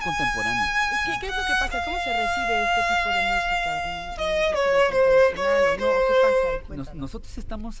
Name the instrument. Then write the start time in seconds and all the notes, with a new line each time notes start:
violin
0.00 G#5
1.28 F#5
1.71 F5
4.17 D#5
4.54 C#5
4.92 C5
5.36 C#5
5.79 C5